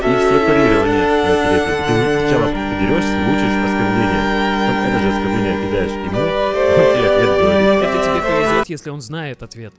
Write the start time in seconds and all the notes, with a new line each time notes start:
0.00 C#4 F#4 A4 E5
0.41 E4
0.83 D4 F#5
1.68 D3
2.52 G3 A#4 G5
6.12 G4 B4 D5
6.52 A3 C5
6.97 B3 D5
7.42 G3
7.80 C4 E5
8.22 A3 A4 C5
8.45 G4 B4